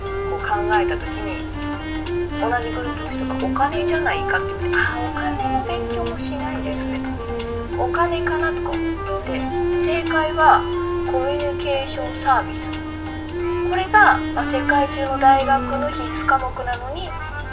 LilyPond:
\new Staff \with { instrumentName = "viola" } { \time 4/4 \tempo 4 = 117 g'4 f'4 dis'4 d'8 dis'8 | f'8 d'8 dis'8 d'16 dis'16 c'4 d'16 f'8. | g'4 f'8 dis'8 d'8 c'8 ais4 | c'2 ais4 f'4~ |
f'4 e'8 g'8 c'8 f'4 e'8 | f'2. dis'4~ | dis'2 f'4 dis'4 | d'4 dis'8 cis'8 b4 dis'4 | }